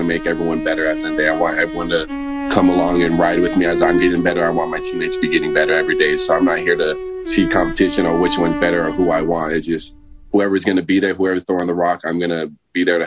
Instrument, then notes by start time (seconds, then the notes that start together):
viola
0.00 D#4
2.07 C#4
3.08 D#4
3.61 F4
4.16 F#4
7.25 E4
7.77 D4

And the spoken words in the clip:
to make everyone better. At the end of the day, I want everyone to come along and ride with me as I'm getting better. I want my teammates to be getting better every day. So I'm not here to see competition or which one's better or who I want. It's just whoever's going to be there, whoever's throwing the rock, I'm going to be there to